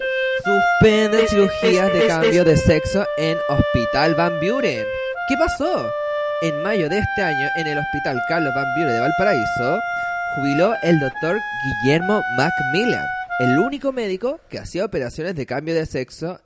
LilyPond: \new Staff \with { instrumentName = "clarinet" } { \time 4/4 \tempo 4 = 140 c''4 f''4 dis''2 | d''4 c''2 d''4~ | d''2. c''4 | f''4 d''2. |
g''2. f''4~ | f''1~ | f''4 g''4 gis''2 | fis''2. f''4 | }